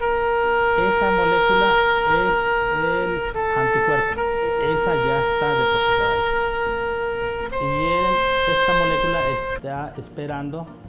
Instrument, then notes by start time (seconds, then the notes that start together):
oboe
0.00 A#4
3.34 A4
4.16 A#4
7.51 C5